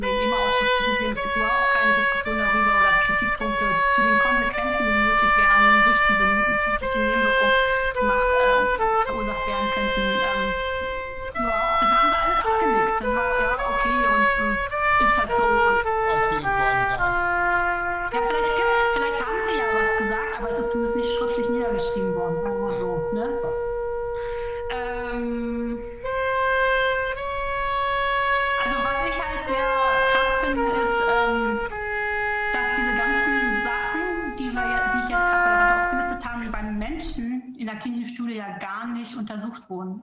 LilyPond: \new Staff \with { instrumentName = "oboe" } { \time 4/4 \tempo 4 = 53 b'4 cis''4 d''4 cis''4 | d''2 c''4 b'8. a'16 | c''2 e''4 a'8 b'8 | cis''4 d''8 ais'8 a'8 g'8 f'4 |
ais'4 a'4 ais'2~ | ais'2. c''4 | cis''2 c''4 ais'4 | gis'2~ gis'8 fis'8 f'4 | }